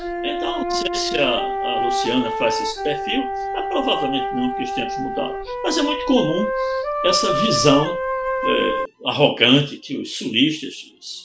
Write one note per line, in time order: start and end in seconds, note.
0.00 1.36 F4
1.36 2.04 G4
2.05 2.73 A4
2.76 5.46 G4
5.46 6.14 B4
6.15 6.83 C5
6.83 7.84 D5
7.84 8.85 C5